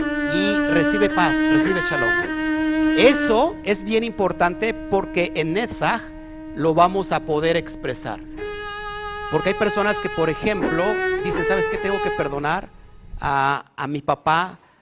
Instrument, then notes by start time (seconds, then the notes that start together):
cello
0.00 D4
1.10 D#4
1.67 F4
2.25 D#4
3.07 D4
3.35 D#4
8.38 G#4
10.66 F#4
11.19 G#4
11.37 A4
11.77 G#4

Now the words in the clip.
y recibe paz, recibe shalom. Eso es bien importante porque en Netzach lo vamos a poder expresar. Porque hay personas que, por ejemplo, dicen, ¿sabes qué? Tengo que perdonar a, mi papá